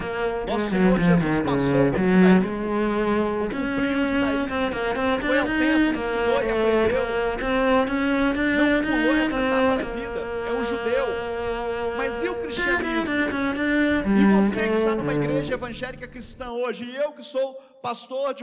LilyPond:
\new Staff \with { instrumentName = "cello" } { \time 4/4 \tempo 4 = 124 ais4 gis8 fis8 f8 dis8 cis4 | fis4 gis2~ gis16 cis'8.~ | cis'4~ cis'16 c'8 ais8 c'8 d'8 dis'8.~ | dis'16 ais4 a4 ais4 c'8.~ |
c'16 cis'4 d'4 dis'4 c'8.~ | c'16 ais2.~ ais8.~ | ais2 f'8 e'8 d'8 cis'8 | d'4 g4 a4 d4 | }